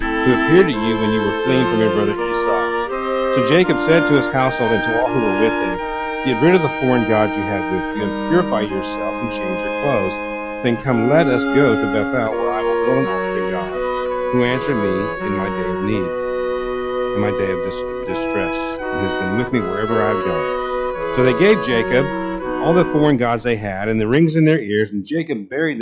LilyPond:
<<
  \new Staff \with { instrumentName = "oboe" } { \time 4/4 \tempo 4 = 83 a'4 c''2 d''4 | dis''4 f''4 g''4 gis''4 | g''2. ais''4 | gis''2. f''4~ |
f''4 cis''2 dis''8 cis''8~ | cis''2 dis''2~ | dis''4 gis''4 fis''4 e''4 | dis''4 cis''2 b'4 | }
  \new Staff \with { instrumentName = "violin" } { \time 4/4 e'4 a'2 ais'4 | c''4 ais'2.~ | ais'1 | c''2. gis'4~ |
gis'4 ais'2 b'4~ | b'4 ais'4 b'2~ | b'2.~ b'8 cis''8~ | cis''8 b'4. ais'4 fis'4 | }
  \new Staff \with { instrumentName = "clarinet" } { \time 4/4 c'4 e'4 f'2 | g'4 f'4 dis'4 f'4 | dis'1~ | dis'2. cis'4~ |
cis'4 f'4 fis'2 | gis'4 fis'2.~ | fis'4 e'4 fis'4 gis'8 fis'8~ | fis'4 gis'4 fis'8 e'8 dis'4 | }
  \new Staff \with { instrumentName = "bassoon" } { \time 4/4 a2 f4 ais4 | c'4 d'4 dis'4 d'4 | dis'2. g4 | gis2. cis'4~ |
cis'4 ais4 fis4 b4 | e4 fis4 b,2~ | b,4 e'4 dis'4 gis8 ais8 | b4 e4 fis4 b,4 | }
>>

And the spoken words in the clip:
who appeared to you when you were fleeing from your brother Esau. So Jacob said to his household and to all who were with him, Get rid of the foreign gods you have with you, and purify yourselves and change your clothes. Then come, let us go to Bethel, where I will build an altar to God, who answered me in my day of need, in my day of dis- distress, and has been with me wherever I have gone. So they gave Jacob all the foreign gods they had, and the rings in their ears, and Jacob buried